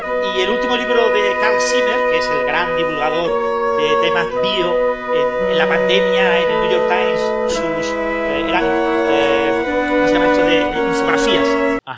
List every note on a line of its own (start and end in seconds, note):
0.00 3.24 B3
0.00 7.50 F#4
0.00 3.24 B4
0.00 3.23 D#5
3.23 4.30 A#3
3.23 4.31 C#5
3.23 4.30 C#5
4.30 5.37 B3
4.30 8.58 B4
4.30 7.54 D#5
5.39 6.45 F#3
6.45 7.52 A3
7.53 8.58 G#3
7.53 9.65 E4
7.53 8.59 E5
8.58 9.65 A#3
8.58 9.62 C#5
8.58 11.27 F#5
9.62 10.73 B3
9.62 10.72 D4
9.62 10.70 B4
10.73 11.79 A#3
10.73 11.79 C#4
10.73 11.79 C#5
11.27 11.79 E5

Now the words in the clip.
y el último libro de Carl Zimmer, que es el gran divulgador de temas bio, en, la pandemia, en el New York Times, sus eh, eran, eh, ¿cómo se llama esto? De eh, infografías. Ah.